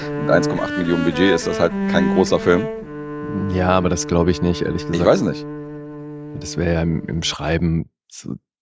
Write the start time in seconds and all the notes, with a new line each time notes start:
0.00 D3
0.58 D4
0.85 C#4
1.12 B3
1.41 A3
1.70 G3
2.28 A3
2.82 D3